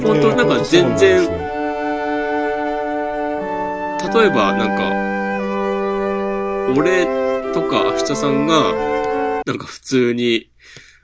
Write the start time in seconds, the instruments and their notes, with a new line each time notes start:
0.00 double bass B3, horn D4, violin G#4, flute B4
0.66 double bass C#4, horn E4, violin A4, flute E5
1.36 double bass D4, horn D4, flute F#5
3.38 double bass F#3, flute A5
4.03 double bass G3, violin B4, flute G5
5.38 horn G4, flute D5
6.76 double bass C4, violin C5, flute E5
7.42 horn E4, violin G4
7.75 double bass B3
8.09 double bass A3, horn A4, violin C5
8.75 double bass D4, flute F#5
9.07 double bass C#4